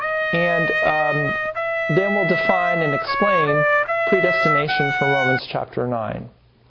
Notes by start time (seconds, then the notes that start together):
0.00 D#5
1.55 E5
3.07 C#5
3.46 D5
3.87 E5
4.67 F#5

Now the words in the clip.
and um, then we'll define and explain predestination from Romans chapter 9.